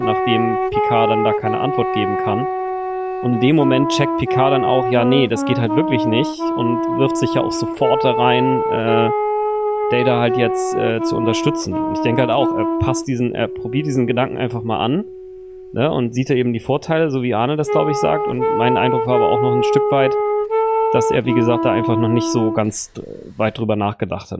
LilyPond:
\new Staff \with { instrumentName = "saxophone" } { \time 4/4 \tempo 4 = 85 fis'4 gis'4 fis'2~ | fis'4 e'4 fis'4 b8 cis'8 | dis'4 e'2 a'4~ | a'8 gis'2 fis'4 e'8~ |
e'8 dis'4 e'4 fis'4.~ | fis'1~ | fis'4 gis'4 a'4 gis'4~ | gis'4 a'4 e'2 | }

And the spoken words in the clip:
nachdem Picard dann da keine Antwort geben kann. Und in dem Moment checkt Picard dann auch, ja, nee, das geht halt wirklich nicht und wirft sich ja auch sofort da rein, äh, Data halt jetzt äh, zu unterstützen. Und ich denke halt auch, er passt diesen, er probiert diesen Gedanken einfach mal an ne, und sieht da eben die Vorteile, so wie Arne das, glaube ich, sagt. Und mein Eindruck war aber auch noch ein Stück weit, dass er, wie gesagt, da einfach noch nicht so ganz weit drüber nachgedacht hat.